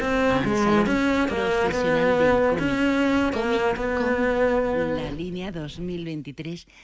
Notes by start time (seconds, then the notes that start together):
0.00 C4
0.44 G#3
0.86 C#4
1.28 A#3
1.71 B3
2.58 C#4
3.32 A#3
3.76 B3